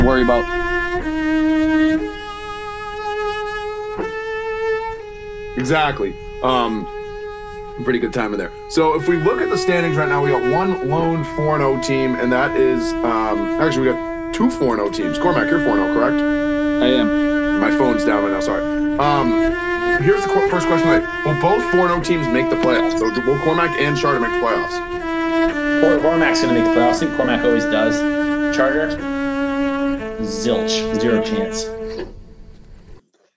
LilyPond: \new Staff \with { instrumentName = "cello" } { \time 4/4 \tempo 4 = 60 f'4 dis'4 gis'2 | a'4 gis'2.~ | gis'4 fis'2 e'4~ | e'2. d'4~ |
d'2. e'8 f'8 | g'8 e'8 f'4 e'4 f'4~ | f'4 e'8 d'8 e'4 d'4~ | d'4 cis'4 a2 | }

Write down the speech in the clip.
worry about. Exactly. Um, pretty good time in there. So if we look at the standings right now, we got one lone 4 0 team, and that is um, actually, we got two 4 0 teams. Cormac, you're 4 0, correct? I am. My phone's down right now. Sorry. Um, here's the qu- first question: like, Will both 4 0 teams make the playoffs? So will Cormac and Charter make the playoffs? Cor- Cormac's going to make the playoffs. I think Cormac always does. Charter, zilch, zero chance.